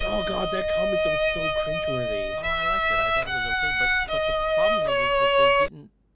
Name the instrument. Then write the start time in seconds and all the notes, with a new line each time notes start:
violin
0.00 D#5
2.43 E5
3.26 F#5
4.08 D#5
4.86 C#5